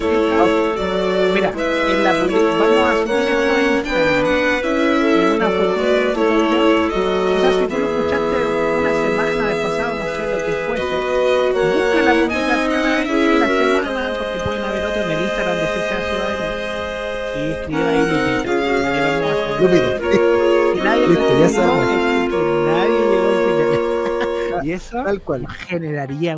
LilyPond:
<<
  \new Staff \with { instrumentName = "violin" } { \time 4/4 \tempo 4 = 78 cis''4 d''4 e''4 cis''4 | fis''4 g''8 fis''8 e''4 d''4 | cis''4 dis''4 e''2~ | e''2 dis''4 fis''4 |
gis''8 fis''8 e''4 dis''2~ | dis''2. fis''4 | f''4 dis''4 cis''4 dis''4 | f''4 cis''2. | }
  \new Staff \with { instrumentName = "clarinet" } { \time 4/4 a'2 b'4 a'4 | cis''4 b'4. a'4 b'8 | a'2 gis'2~ | gis'4 b'2 cis''4 |
dis''4 gis'8 ais'8 c''2~ | c''2. ais'4 | gis'8 cis''4 c''8 ais'8 gis'8 fis'4 | f'1 | }
  \new Staff \with { instrumentName = "viola" } { \time 4/4 e'4 fis'4 e'2 | cis'4 d'4 e'4 fis'4 | e'4 fis'4 b2~ | b4 gis'4 fis'4. e'8 |
dis'4 e'8 fis'8 gis'2~ | gis'2. cis'8 dis'8 | f'16 fis'16 gis'4 fis'8 f'4 dis'8 cis'8 | c'4 ais2. | }
  \new Staff \with { instrumentName = "bassoon" } { \time 4/4 a4 fis4 gis4 a4 | ais4 b4 cis'4 fis8 gis8 | a4 fis4 e2~ | e2 b4 ais4 |
c'4 cis'4 gis2~ | gis2. ais8 c'8 | cis'4 gis4 ais4 c'8 ais8 | a4 ais2. | }
>>